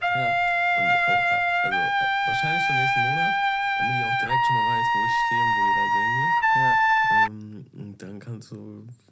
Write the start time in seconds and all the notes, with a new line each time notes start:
0.01 F5
1.71 G5
4.29 A#5
6.42 A5